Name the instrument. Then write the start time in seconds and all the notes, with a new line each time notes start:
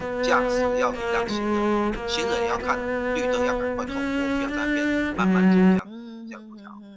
cello
0.00 B3
0.94 A#3
1.28 G#3
1.95 A#3
2.60 B3
3.88 C#4
4.49 D4
5.17 F#3